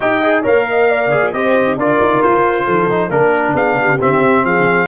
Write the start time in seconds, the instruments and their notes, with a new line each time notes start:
0.00 tuba D#4, trombone G4, horn D#5, trumpet G5
0.22 trombone G#4
0.41 tuba A#3, trombone A#4, horn C#5, trumpet F5
0.69 horn D#5
0.89 horn D5
1.11 trombone G#4
1.32 tuba C4, trombone G4, horn C5, trumpet D#5
1.77 tuba D4, trombone F4, horn A#4, trumpet D5
2.00 tuba D#4
2.22 tuba F4, trumpet C5
2.64 tuba F3, horn A4
2.89 trombone D#4
3.08 tuba A#3, trombone D4, trumpet A#4, horn A#4
3.53 tuba B3, horn G#4, trumpet F5
3.80 horn G4
4.00 trombone C4, tuba C4, trumpet E5
4.44 tuba F3, horn G#4, trumpet F5